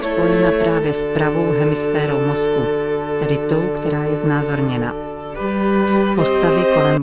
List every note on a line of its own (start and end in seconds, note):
0.00 0.82 A3
0.00 0.84 E4
0.00 5.35 A4
0.00 0.83 C#5
0.83 5.39 D3
0.83 5.34 F#4
0.83 6.17 D5
5.34 6.18 G3
5.34 6.97 G4
5.34 6.17 B4
6.17 6.97 C4
6.17 6.97 C5
6.17 6.97 D#5